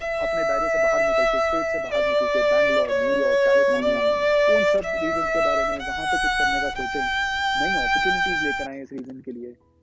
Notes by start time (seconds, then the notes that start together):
0.00 E5
1.90 D5
2.88 C#5
3.82 D5
4.83 E5
5.79 F#5
6.75 G5